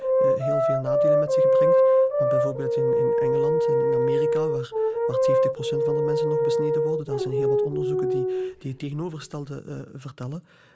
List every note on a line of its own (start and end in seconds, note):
0.00 0.40 C5
0.40 0.82 E5
0.84 1.27 D5
1.27 2.10 C5
2.10 2.53 D5
2.55 4.69 A#4
4.71 4.92 A4
4.92 5.10 A#4
5.10 5.53 C5
5.56 7.06 A#4
7.07 7.18 G#4
7.18 7.28 F#4
7.28 7.69 G#4
7.69 8.55 F#4